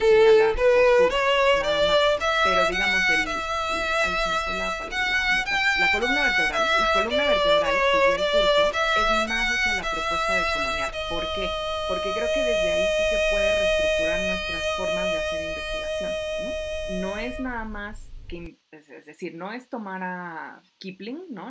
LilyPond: \new Staff \with { instrumentName = "violin" } { \time 4/4 \tempo 4 = 110 a'4 b'4 cis''4 d''4 | e''4 fis''4 e''2~ | e''4 fis''4 g''4 fis''4 | e''4 d''4 cis''4 d''4 |
e''4 fis''4 e''2 | dis''1~ | dis''1~ | dis''1 | }